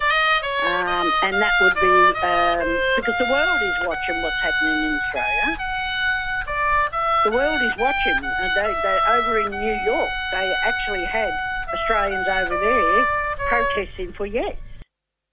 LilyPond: \new Staff \with { instrumentName = "oboe" } { \time 4/4 \tempo 4 = 139 dis''4 cis''4 dis''4 f''4 | d''4 dis''4 c''4 f''4~ | f''4 fis''2. | gis''4 fis''2 d''4 |
e''4 fis''4 g''4 fis''4 | e''2 fis''2~ | fis''2. e''4 | fis''4 d''2 cis''4 | }